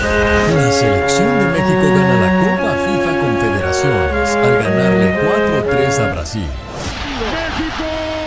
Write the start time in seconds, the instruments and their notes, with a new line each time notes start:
0.00 cello G#3, horn G#4, clarinet C5, trumpet D#5
0.49 cello C#4, clarinet C#5, trumpet F5
1.02 cello C#3
1.54 cello F#3, horn F#4, trumpet A#5
2.57 cello C#4, horn F4, trumpet G#5
3.59 cello A#3, horn F#4, trumpet F#5
4.09 cello G#3, horn G#4, trumpet F5
4.64 cello F#3, horn A#4, trumpet D#5
5.12 cello G#3, horn G#4, clarinet C5
5.65 cello C#3, clarinet C#5, trumpet F5